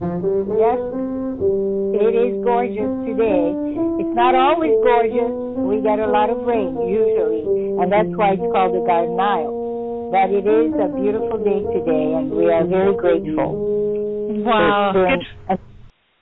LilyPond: \new Staff \with { instrumentName = "tuba" } { \time 4/4 \tempo 4 = 129 f8 g8 a8 b8 c'4 g4~ | g2 c'4 d'4 | e'4 f'4 a4 b4 | c'4 b4 c'8 ais8 a4 |
g4 f4 ais2~ | ais2~ ais8 dis'8 d'8 c'8 | ais8 gis8 ais8 c'4 gis8 f8 ais8 | g8 dis8 gis2. | }